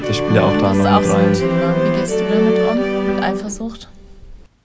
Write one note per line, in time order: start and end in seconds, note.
0.00 0.69 D3
0.00 1.38 D4
0.00 0.70 F#4
0.00 0.70 D5
0.69 1.03 G3
0.69 2.08 G4
0.69 1.39 B4
1.04 1.38 F3
1.38 2.07 E3
1.38 1.72 C4
1.38 2.08 C5
1.75 2.07 B3
2.07 2.76 F#3
2.07 2.76 A3
2.07 2.75 A4
2.07 3.46 D5
2.75 3.46 G3
2.75 3.46 B3
2.75 3.44 G4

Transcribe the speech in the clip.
Das spielt ja, ja auch da noch mit rein. Das ist auch so ein Thema. Wie gehst du damit um, mit Eifersucht?